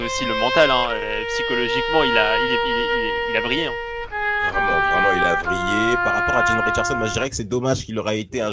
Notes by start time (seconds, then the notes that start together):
0.00 C5
0.88 A#4
4.10 G#4
4.52 G4
5.44 F4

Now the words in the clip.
aussi le mental. Hein. Euh, psychologiquement, il a, il, il, il a brillé. Hein. Vraiment, vraiment, il a vrillé. Par rapport à John Richardson, moi je dirais que c'est dommage qu'il aurait été un